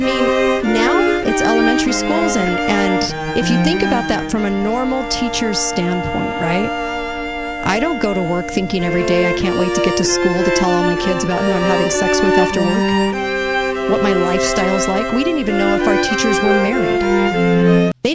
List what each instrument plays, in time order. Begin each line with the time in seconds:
0.00 cello C4, viola G4, violin C5 D#5
0.60 cello D4, viola F4, violin A#4 F5
0.93 violin G#4
1.22 viola D#4, cello D#4, violin G4 G5
1.84 cello G#3, violin C5 F5
2.47 cello A#3, viola D4, violin A#4
3.08 cello D#3, viola D#4, violin G5
3.41 cello F3
3.72 cello G3
4.01 cello D#3
4.33 cello A#3, viola D4, violin F5
8.78 cello A3, viola F4, violin C5
9.41 cello A#3, violin D5 A#5
10.05 cello F4, violin C5 A5
10.38 cello E4
10.65 cello D4, violin D5
11.00 cello C4
11.26 cello A#3, viola G4, violin A#5
11.58 cello C4
11.90 cello D4, viola F#4, violin A5
12.50 cello G3, viola G4, violin A#5
13.11 cello C4, violin C5 G5
13.74 violin E5
15.47 cello D4, viola F4, violin F5
15.77 violin B4 G5
16.05 cello C4, viola G4, violin C5
16.40 cello A#3
16.70 cello A3, viola F4, violin F5
17.00 cello G3, violin A#4
17.31 cello F3, viola C4, violin A4
17.65 violin D#5